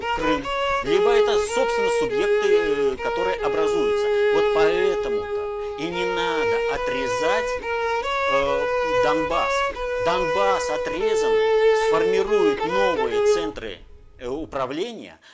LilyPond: \new Staff \with { instrumentName = "violin" } { \time 4/4 \tempo 4 = 142 ais'8 b'8 cis''4 gis'4. ais'8~ | ais'4 gis'2 ais'4 | gis'1~ | gis'2 ais'2 |
b'2 ais'4 cis''4 | b'2 cis''4 b'4~ | b'2 a'2~ | a'4 gis'8. a'16 b'8. a'16 gis'4 | }